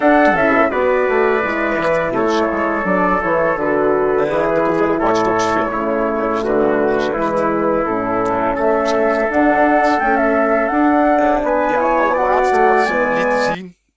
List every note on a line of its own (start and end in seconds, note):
0.00 0.33 D4
0.00 0.37 D4
0.00 0.69 A4
0.00 0.35 F#5
0.34 0.70 C#4
0.34 0.70 E4
0.34 0.70 E5
0.70 1.08 B3
0.70 1.41 F#4
0.70 2.13 B4
0.70 2.13 D5
1.08 1.44 A3
1.43 1.77 G#3
1.43 2.84 E4
1.77 2.12 E3
2.12 2.48 A3
2.12 4.29 A4
2.12 2.85 C#5
2.51 2.84 G#3
2.84 3.20 F#3
2.84 3.19 D4
2.84 3.21 D5
3.21 3.56 E3
3.21 3.56 E4
3.21 3.58 C#5
3.56 4.27 D3
3.56 4.28 F#4
3.56 5.00 B4
4.28 5.00 E3
4.28 5.70 E4
4.28 4.99 G#4
4.99 5.72 A2
4.99 5.70 A4
4.99 6.42 C#5
5.70 6.44 C#3
5.70 7.13 A3
5.70 6.43 E4
6.43 7.16 D3
6.43 7.13 F#4
6.43 7.85 B4
7.13 7.85 E3
7.13 7.85 G#3
7.13 8.54 E4
7.85 8.57 A2
7.85 9.27 C#4
7.85 8.56 A4
8.54 9.29 A3
8.54 11.40 A4
8.54 9.31 E5
9.27 9.98 D4
9.27 10.01 D4
9.27 9.99 F#5
9.98 10.69 A3
9.98 10.71 C#4
9.98 10.17 G5
10.17 10.68 E5
10.68 11.76 D4
10.68 11.42 D4
10.68 11.39 F#5
11.43 12.50 B3
11.43 11.80 B4
11.43 12.16 G#5
11.76 12.12 E4
11.76 12.13 C#5
12.13 12.86 F#4
12.13 13.55 D5
12.13 12.85 F#5
12.51 12.87 A3
12.85 13.55 G#3
12.85 13.55 B3
12.85 13.55 G#5